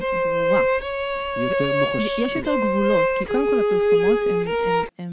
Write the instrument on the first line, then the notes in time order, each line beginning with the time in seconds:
violin
0.00 C5
0.80 C#5
2.44 C5
3.27 G#4
4.45 A#4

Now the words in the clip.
ברורה. היא יותר מוחשת. יש יותר גבולות, כי קודם כל הפרסומות